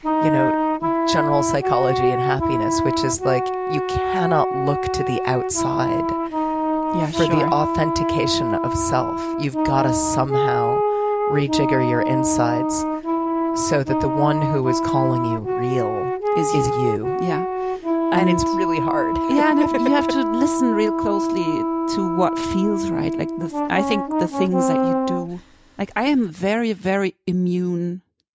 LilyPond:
\new Staff \with { instrumentName = "saxophone" } { \time 4/4 \tempo 4 = 76 dis'4 e'4 fis'4 e'4 | fis'2. e'4 | dis'4 e'2. | dis'4 gis'4. dis'4.~ |
dis'8 e'4 dis'4 e'4 fis'8~ | fis'8 gis'4 fis'4 e'4.~ | e'1~ | e'4.~ e'16 d'16 cis'8 dis'16 cis'16 c'4 | }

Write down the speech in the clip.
you know, general psychology and happiness, which is like you cannot look to the outside Yeah, for sure. the authentication of self. You've got to somehow rejigger your insides so that the one who is calling you real Is is you. yeah, And, it's really hard. yeah, and have, you have to listen real closely to what feels right. Like the, th- I think the things that you do, like I am very, very immune